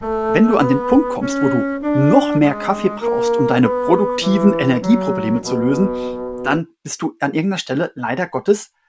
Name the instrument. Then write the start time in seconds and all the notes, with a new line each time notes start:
bassoon
0.01 A3
0.58 B3
1.20 C#4
1.81 D4
2.42 G#3
3.00 A#3
3.61 B3
4.21 E3
4.81 F#3
5.42 B2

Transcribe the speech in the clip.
wenn du an den Punkt kommst, wo du noch mehr Kaffee brauchst, um deine produktiven Energieprobleme zu lösen, dann bist du an irgendeiner Stelle leider Gottes